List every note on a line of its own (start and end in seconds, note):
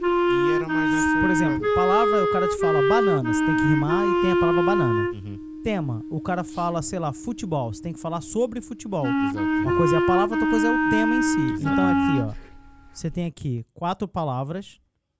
0.00 0.65 F4
0.65 1.60 D#4
1.60 2.57 G#4
2.58 3.21 G4
3.21 3.85 D#4
3.86 5.13 F4
5.13 9.00 D#4
9.00 9.32 C#4
9.33 9.65 D#4
9.65 10.29 F4
10.29 11.58 D#4
11.62 12.26 C#4